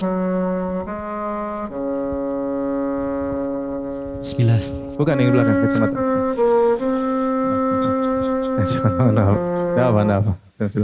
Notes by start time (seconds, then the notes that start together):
0.00 F#3
0.85 G#3
1.69 C#3
5.08 C#4
5.94 C4
6.35 A#3
6.78 C4
9.30 F3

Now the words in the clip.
Bismillah. Bukan yang di belakang, kacamata. Tidak apa, tidak apa.